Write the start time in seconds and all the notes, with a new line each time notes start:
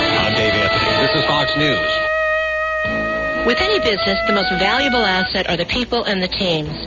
0.00 E5
0.85 D#5
3.96 E5
4.39 F#5